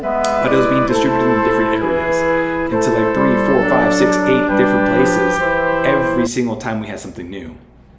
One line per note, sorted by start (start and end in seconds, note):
0.00 0.88 G#3
0.00 0.45 B3
0.00 0.90 B4
0.00 0.46 E5
0.46 3.59 E4
0.46 0.88 D5
0.88 1.78 A3
0.88 1.80 A4
0.88 1.77 C5
1.79 2.70 E3
1.79 2.70 G#4
1.79 2.68 B4
2.70 3.14 A3
2.70 4.47 A4
2.70 3.60 C5
3.14 3.57 G3
3.57 4.47 F#3
3.57 5.38 D4
3.57 4.48 D5
4.47 4.92 G3
4.47 6.26 G4
4.47 5.38 B4
4.92 5.37 F3
5.37 6.27 E3
5.37 6.27 E4
5.37 6.27 C5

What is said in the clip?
but it was being distributed in different areas into like three, four, five, six, eight different places every single time we had something new.